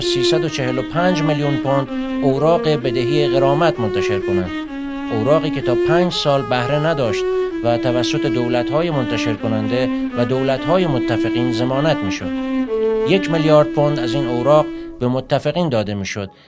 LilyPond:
\new Staff \with { instrumentName = "viola" } { \time 4/4 \tempo 4 = 128 f'4 dis'4 d'4 dis'8 d'8 | c'4 ais4 f'2 | fis'4 f'8 dis'8 cis'2 | f'4 gis'2 fis'4 |
e'2. d'4 | c'4. b8 c'8 d'8 e'4~ | e'4 d'4 c'4 a4 | d'4 e'2. | }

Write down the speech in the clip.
345 میلیون پوند اوراق بدهی غرامت منتشر کنند. اوراقی که تا پنج سال بهره نداشت و توسط دولت‌های منتشر کننده و دولت‌های متفقین زمانت می‌شد. یک میلیارد پوند از این اوراق به متفقین داده می‌شد